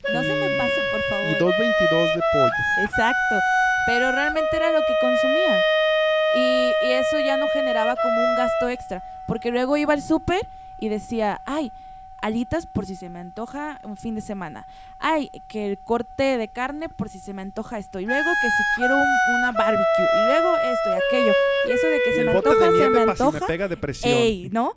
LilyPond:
\new Staff \with { instrumentName = "clarinet" } { \time 4/4 \tempo 4 = 83 cis''2 dis''4 e''8 gis''8 | fis''2 dis''2~ | dis''2. e''4 | fis''1~ |
fis''1~ | fis''1~ | fis''4 gis''4 fis''4 e''4~ | e''4 cis''4 b'4 a'4 | }